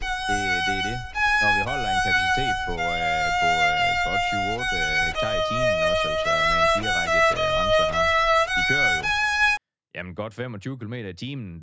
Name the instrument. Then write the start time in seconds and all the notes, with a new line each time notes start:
violin
0.01 F#5
1.14 G#5
1.66 F#5
2.77 F5
4.58 F#5
5.14 D#5
6.24 E5
6.82 F#5
7.06 E5
7.36 D#5
7.92 E5
8.47 F#5
9.03 G#5